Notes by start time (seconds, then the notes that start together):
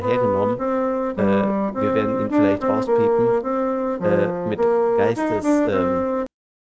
0.00 B3
0.58 C4
1.16 G3
1.73 C4
2.30 D4
2.60 C4
2.86 A#3
3.42 C4
3.99 F3
4.56 A#3
5.16 D#4
5.42 D4
5.71 C4